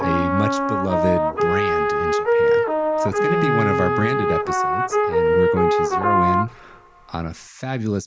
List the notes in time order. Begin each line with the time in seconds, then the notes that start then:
0.00 C#4
0.89 D#4
1.37 G#4
2.25 A#4
2.67 D#4
3.12 G#4
4.46 F#4
4.91 G#4
5.12 A#4
5.56 G#4
5.90 F#4
6.02 F4